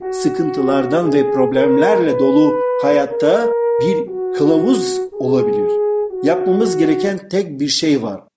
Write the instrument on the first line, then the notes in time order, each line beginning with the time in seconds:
horn
0.00 F#4
1.02 G#4
1.54 A#4
2.05 B4
3.08 A#4
4.06 F#4
5.12 G#4
6.09 F#4